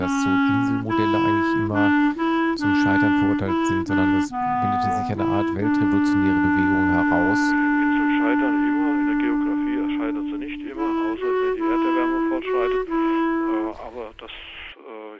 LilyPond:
\new Staff \with { instrumentName = "clarinet" } { \time 4/4 \tempo 4 = 140 cis'2 e'2 | d'4 e'4 d'2 | e'4 d'4 b2 | e'4 d'2.~ |
d'1~ | d'1~ | d'4 e'4 fis'4 e'4~ | e'4 fis'4 e'2 | }